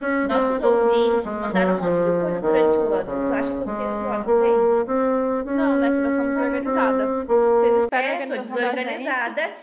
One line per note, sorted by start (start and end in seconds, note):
0.01 0.29 C#4
0.29 0.59 C4
0.61 1.22 A#3
1.25 1.52 G#3
1.52 1.80 F#3
1.80 2.41 F3
2.41 3.01 D#3
3.06 3.65 C#3
3.65 4.25 G#3
4.25 4.86 A#3
4.86 5.45 C4
5.45 6.64 C#4
6.64 7.25 C4
7.28 7.88 A#3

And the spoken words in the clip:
Nossos ouvintes mandaram um monte de coisa durante o ano. E tu acha que eu sei onde eu anotei? Não, né? Que nós somos claro organizada. Vocês esperam é, sou desorganizada